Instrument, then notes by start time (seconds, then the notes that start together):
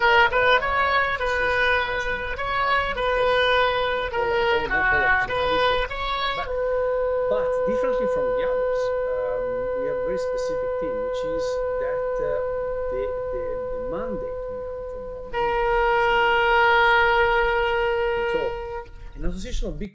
oboe
0.00 A#4
0.31 B4
0.60 C#5
1.19 B4
2.37 C#5
2.95 B4
4.11 A#4
4.69 F#4
5.28 B4
5.89 C#5
6.47 B4
15.32 A#4